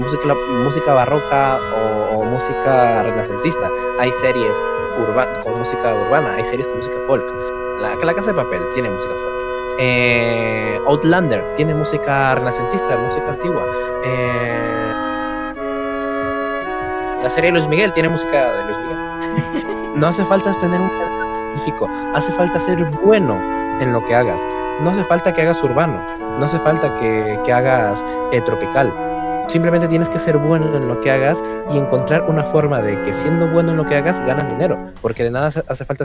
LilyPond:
<<
  \new Staff \with { instrumentName = "flute" } { \time 4/4 \tempo 4 = 55 dis''4 e''4 fis''8 e''8 dis''4~ | dis''8 e''8 fis''4 dis''2~ | dis''2~ dis''16 e''4 fis''8.~ | fis''16 dis''4 gis''4 e''4 fis''8.~ |
fis''16 gis''2 a''4.~ a''16 | gis''4 a''2 gis''4 | fis''2 gis''8 fis''8 e''4 | cis''4 d''4 b'4 a'4 | }
  \new Staff \with { instrumentName = "oboe" } { \time 4/4 b'2 cis''4 b'4~ | b'4 cis''4 b'2~ | b'2.~ b'16 cis''8.~ | cis''16 b'8 cis''8 dis''4 cis''4. b'16~ |
b'2 cis''2 | b'4 a'4 b'2 | cis''4 b'2. | a'2 gis'4 fis'4 | }
  \new Staff \with { instrumentName = "clarinet" } { \time 4/4 fis'4 gis'4 fis'2 | gis'4 fis'2.~ | fis'2~ fis'16 gis'4 fis'8.~ | fis'4~ fis'16 dis'4 gis'4 fis'8.~ |
fis'16 e'2.~ e'8. | d'4 e'4 fis'4 e'4~ | e'4 dis'4 e'8 dis'8 e'4~ | e'4 a8 b8 cis'2 | }
  \new Staff \with { instrumentName = "bassoon" } { \time 4/4 b4 gis4 ais4 b4 | ais8 gis8 ais4 b2~ | b4.~ b16 ais8 gis4 ais8.~ | ais16 b4 c'4 cis'4 dis'8.~ |
dis'16 e'4 e8. a2 | b4 cis'4 dis'4 e'4 | a4 b4 e4 gis4 | a4 fis4 f4 fis4 | }
>>